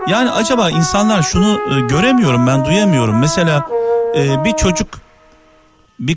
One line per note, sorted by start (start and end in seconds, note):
0.00 0.12 F#4
0.12 0.71 E4
0.72 1.31 F#4
1.34 1.91 G#4
1.91 2.21 F#4
2.22 2.49 E4
2.49 3.08 D#4
3.10 3.68 E4
3.68 4.26 A#3
4.26 4.85 D#4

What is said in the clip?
yani acaba insanlar şunu e, göremiyorum ben duyamıyorum. Mesela e, bir çocuk, bir